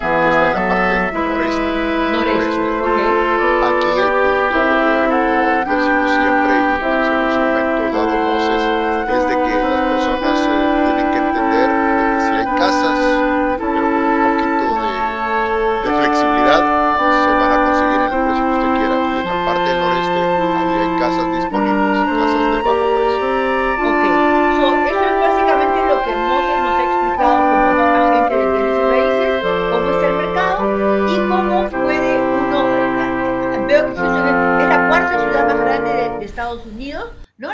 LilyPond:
<<
  \new Staff \with { instrumentName = "flute" } { \time 4/4 \tempo 4 = 53 e''2 c''4 d''4 | e''8 fis''8 g''4 e''4 fis''4~ | fis''4 g''2. | a''2 fis''4 g''4~ |
g''4 a''2 ais''4~ | ais''4 a''4 g''4 a''4 | g''8 f''8 e''4 d''2 | c''2 a'4 ais'4 | }
  \new Staff \with { instrumentName = "oboe" } { \time 4/4 gis'8 a'8 b'4. a'4 g'8~ | g'8 a'8 g'2 c''4 | b'2 a'4 b'4 | a'4 cis''4 d''2 |
c''2. ais'8 c''8 | d''2~ d''8 c''4. | d''4 c''2 b'4 | g'2 f'2 | }
  \new Staff \with { instrumentName = "clarinet" } { \time 4/4 b4 e'4. f'4 g'8 | e'4 d'4 e'2 | dis'4 e'2 d'4 | e'4 a'2 d'4 |
e'4 f'4 e'4 d'4 | g'4 f'4 g'4 f'4 | d'4 g'4 a'4 g'8 f'8 | e'2 c'4 ais4 | }
  \new Staff \with { instrumentName = "bassoon" } { \time 4/4 e8 fis8 gis4 a4 b4 | c'4 b4 c'4 a4 | b8 c'8 d'4 cis'4 b4 | cis'4 a4 d'4 b4 |
c'4 f2 g8 a8 | ais8 c'8 d'4 e'4 f'4 | b4 c'4 f4 g4 | c2 f4 d4 | }
>>